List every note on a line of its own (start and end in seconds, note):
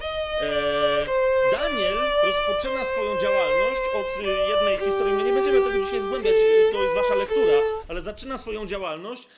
0.00 0.51 D#5
0.51 1.04 D5
1.06 1.57 C5
1.57 2.64 D5
2.64 4.23 C5
4.23 4.76 D5
4.79 6.22 G4
6.22 6.74 A4
6.74 7.27 B4
7.29 7.82 A4